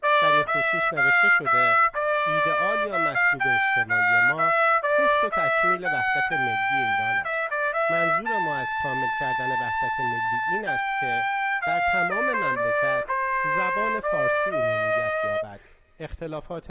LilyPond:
\new Staff \with { instrumentName = "trumpet" } { \time 4/4 \tempo 4 = 124 d''4 e''4 f''4 e''4 | d''2 e''8 f''8 g''4 | f''4 e''4 d''4 e''4 | fis''4 g''2 e''8 d''8 |
e''4 a''2.~ | a''2 g''2 | f''4 d''8 c''8 d''4 c''4~ | c''4 d''4 dis''2 | }